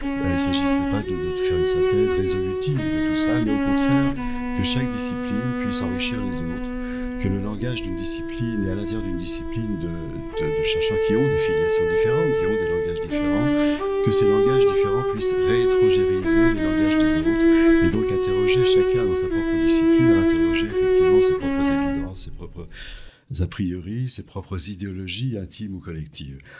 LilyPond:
\new Staff \with { instrumentName = "viola" } { \time 4/4 \tempo 4 = 87 cis'4. fis'2~ fis'8 | dis'4 cis'4 b2~ | b2. e'4~ | e'2. a'4~ |
a'2. d'4 | g'2 fis'4. e'8 | dis'4 e'4 fis'2 | e'2 fis'4 cis'4 | }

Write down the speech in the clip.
il ne s'agissait pas de, de, faire une synthèse résolutive de tout ça, mais au contraire, que chaque discipline puisse enrichir les autres, que le langage d'une discipline et à l'intérieur d'une discipline de, chercheurs qui ont des filiations différentes, qui ont des langages différents, que ces langages différents puissent réétrangériser les langages des autres et donc interroger chacun dans sa propre discipline, interroger effectivement ses propres évidences, ses propres a priori, ses propres idéologies intimes ou collectives.